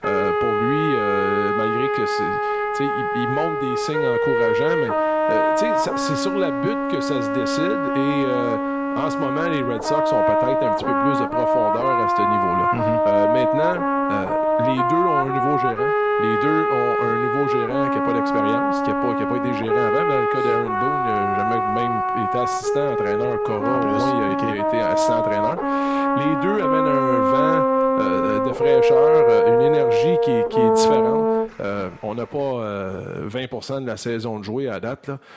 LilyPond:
\new Staff \with { instrumentName = "trombone" } { \time 4/4 \tempo 4 = 61 gis'1 | ais'4 dis'4 cis'2~ | cis'2 dis'4 cis'8 dis'8 | f'4 dis'4 cis'8 dis'8 f'8 fis'8 |
gis'2 cis'2 | gis'4 fis'2 gis'4 | cis'4 dis'4 cis'4 c'4~ | c'4 ais2 a4 | }